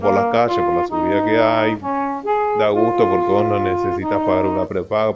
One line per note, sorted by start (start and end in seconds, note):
0.00 0.45 A#3
0.45 0.88 F4
0.88 1.77 D#4
1.79 2.23 C#4
2.23 2.68 G#4
2.71 3.99 F4
3.99 4.66 D#4